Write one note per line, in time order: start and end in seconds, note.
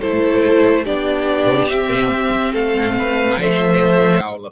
0.00 0.87 A3
0.00 0.84 E4
0.00 0.84 A4
0.00 0.85 C5
0.84 1.70 B3
0.84 1.69 D4
0.84 2.52 G4
0.84 1.69 D5
1.69 3.38 C4
1.69 2.53 C4
1.69 2.54 E5
2.52 3.37 A3
2.52 2.94 A4
2.52 3.38 F5
2.98 3.38 B4
3.37 4.21 F3
3.37 4.21 A3
3.37 4.21 C5
3.37 4.21 E5